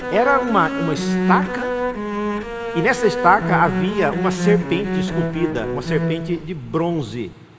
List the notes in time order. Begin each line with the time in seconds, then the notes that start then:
0.00 B3
0.48 C#4
0.96 F#3
1.46 B3
1.94 G#3
2.41 A#3
2.88 B3
3.40 E3
3.66 F#3
3.88 G#3
4.14 F#3
4.37 F3
4.62 C#3
4.83 F#3
5.11 E3
5.33 D#3
5.58 B2
5.85 E3